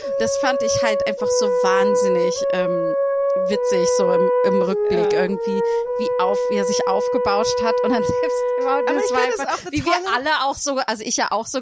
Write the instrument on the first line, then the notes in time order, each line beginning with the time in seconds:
horn
0.00 C#5
1.18 B4
2.35 C#5
3.52 B4
4.68 G#4
5.28 A#4
5.85 B4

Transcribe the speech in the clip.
Das fand ich halt einfach so wahnsinnig. Ähm, witzig so im, im Rückblick Ja. irgendwie wie auf wie er sich aufgebauscht hat und dann selbst überhaupt Aber das ich war finde das einfach, auch wie wir alle auch so also ich ja auch so